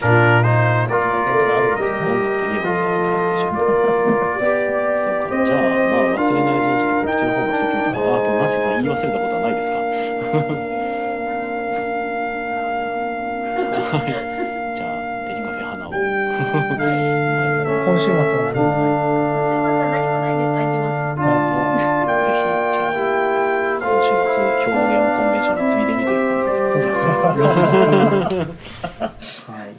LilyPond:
<<
  \new Staff \with { instrumentName = "trumpet" } { \time 4/4 \tempo 4 = 68 ais'8 c''8 d''4 dis''2 | d''2 dis''4 f''4 | g''4 gis''4 f''2~ | f''1~ |
f''2 g''4 f''4 | e''4 f''2. | a''4 g''2 f''4~ | f''4 e''4 d''4 c''4 | }
  \new Staff \with { instrumentName = "horn" } { \time 4/4 f'4 ais'2 a'4 | ais'4 d''4 c''4 ais'4~ | ais'4 c''4 ais'2~ | ais'1~ |
ais'2. a'4~ | a'1 | d''2 g'4 c''4 | d''4. c''4 b'8 a'4 | }
  \new Staff \with { instrumentName = "trombone" } { \time 4/4 d'8 dis'8 f'4 g'4 f'4~ | f'4 g'2 f'4 | dis'8 d'8 dis'4 d'2~ | d'1~ |
d'1 | cis'4 d'2. | f'2 e'4 f'8 e'8 | d'4 e'8 g'4 f'8 e'4 | }
  \new Staff \with { instrumentName = "tuba" } { \time 4/4 ais,4 ais8 a8 g4 f4 | ais4 b4 c'4 d'4 | dis'4 gis4 ais2~ | ais1~ |
ais2 g4 d4 | a4 d2. | d'4 ais2 a4 | b4 c'4 g4 a4 | }
>>